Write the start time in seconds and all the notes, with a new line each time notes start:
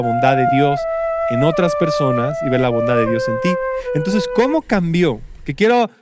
0.00 F5
0.76 E5
1.52 D5
2.27 E5
2.69 D5
3.05 C5
3.83 B4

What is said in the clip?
bondad de Dios en otras personas y ver la bondad de Dios en ti. Entonces, ¿cómo cambió? Porque quiero,